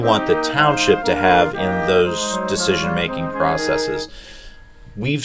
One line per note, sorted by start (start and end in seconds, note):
0.00 0.25 C4
0.00 1.01 D#4
0.00 0.52 G4
0.00 0.51 D#5
0.28 0.53 A#3
0.51 1.01 G#3
0.51 1.04 C5
0.51 1.53 F5
1.01 1.52 A#3
1.01 1.52 D4
1.01 1.28 A#4
1.28 1.53 F4
1.52 2.04 D#3
1.52 2.03 A#3
1.52 2.04 G4
1.52 2.04 D#5
2.04 2.29 G#3
2.04 2.83 G#3
2.04 2.56 D#4
2.04 2.53 C5
2.30 2.55 F#3
2.53 2.80 F3
2.53 3.08 F4
2.53 3.04 C#5
2.80 3.04 G3
2.80 3.06 A#3
3.04 3.55 G#3
3.04 3.31 C4
3.04 3.33 D#4
3.04 3.57 C5
3.31 3.56 C#4
3.31 4.09 G#4
3.56 4.06 D#3
3.56 4.06 D#4
3.56 4.08 A#4